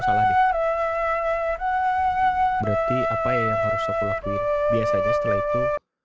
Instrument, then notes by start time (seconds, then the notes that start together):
flute
0.00 F#5
0.52 E5
1.58 F#5
2.63 E5
4.22 D5